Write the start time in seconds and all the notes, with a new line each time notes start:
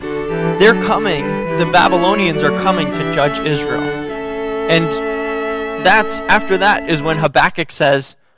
0.00 D3 D4 F#4 A4
0.28 E3 G4
0.58 F#3 A4
0.87 D3
1.17 G3 B4
1.44 E3 E4 G4
1.59 D4 F#4
1.73 A3 C#4 E4 C#5
2.04 G3 E4
2.30 F#3 A3 F#4 D5
2.62 D4
2.91 E3 G4 E5
3.19 A3 C#4 A4
3.48 D3 D4 F#5
4.08 A3 C#4 E5
6.97 G#3 B4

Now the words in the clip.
They're coming, the Babylonians are coming to judge Israel. And that's after that is when Habakkuk says,